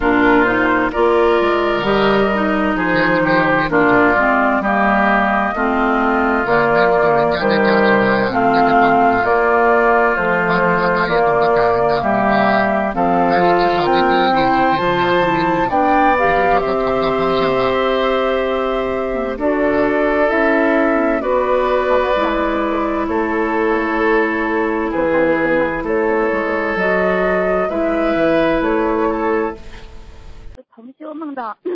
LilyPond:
<<
  \new Staff \with { instrumentName = "flute" } { \time 4/4 \tempo 4 = 65 ais'8 c''8 d''4 dis''4 c''4 | d''4 dis''2 d''4 | c''4 f''4 d''4 c''4 | d''4 e''4 f''4 g''4 |
a''4 g''8 f''8 e''2~ | e''4 d''4 e''4 d''4~ | d''4 cis''2 b'4 | cis''4 dis''4 e''4 cis''4 | }
  \new Staff \with { instrumentName = "oboe" } { \time 4/4 f'4 ais'2 gis'8 g'8 | f'4 g'4 f'2 | g'4 f'2.~ | f'4 g'4 a'4 ais'8 c''8~ |
c''4 d''4 c''2~ | c''4 a'2 b'4~ | b'4 a'2 gis'4 | a'2 b'4. a'8 | }
  \new Staff \with { instrumentName = "clarinet" } { \time 4/4 d'8 dis'8 f'4 g'8 dis'4. | d'8 c'8 ais4 c'4 ais4 | g4 c'4 ais4 f4 | ais2 c'8 f'4 e'8 |
f'8 e'8 d'8 g'2~ g'8~ | g'4 fis'4 e'4 fis'4 | e'1~ | e'4 fis'4 e'2 | }
  \new Staff \with { instrumentName = "bassoon" } { \time 4/4 ais,4 ais8 gis8 g4 f4 | ais8 gis8 g4 a4 ais4 | dis4 a4 ais4 a4 | ais4 g4 f4 c'4 |
f4 b4 c'2~ | c'4 d'4 cis'4 b4 | gis4 a2 e4 | a8 gis8 fis4 gis8 e8 a4 | }
>>